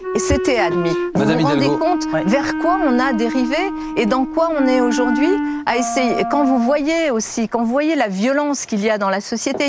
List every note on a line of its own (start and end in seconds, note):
0.00 0.55 F#4
0.55 1.11 F4
1.12 4.51 D#4
4.51 5.64 D4
5.64 6.78 A#3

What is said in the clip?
et c'était admis. Vous vous rendez compte vers quoi on a dérivé et dans quoi on est aujourd'hui à essayer. Quand vous voyez aussi, quand vous voyez la violence qu'il y a dans la société,